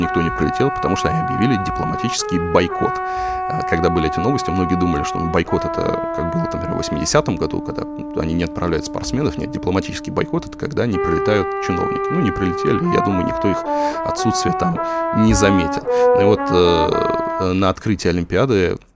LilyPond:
\new Staff \with { instrumentName = "trombone" } { \time 4/4 \tempo 4 = 110 fis'1 | gis'4 fis'2.~ | fis'2 e'2~ | e'4 d'2.~ |
d'1 | g'2.~ g'8 f'8 | e'4 d'8 e'8 fis'4 e'4 | cis'4 b4 cis'8 d'8 e'4 | }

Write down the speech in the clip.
никто не прилетел, потому что они объявили дипломатический бойкот. Когда были эти новости, многие думали, что ну, бойкот это, как было, например, в 80-м году, когда они не отправляют спортсменов, нет, дипломатический бойкот это когда не прилетают чиновники. Ну, не прилетели, я думаю, никто их отсутствие там не заметил. Ну и вот э, на открытии Олимпиады